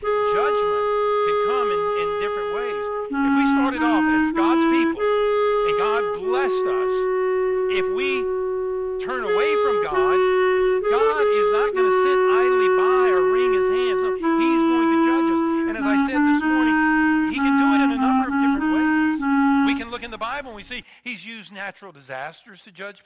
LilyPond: \new Staff \with { instrumentName = "clarinet" } { \time 4/4 \tempo 4 = 97 gis'1~ | gis'4 cis'4 dis'4 e'4 | gis'2 fis'2~ | fis'2. gis'4 |
fis'4. gis'16 a'16 gis'4 fis'4~ | fis'2. e'4~ | e'4. cis'8 d'8 dis'4. | cis'4 c'8 cis'8 dis'4 cis'4 | }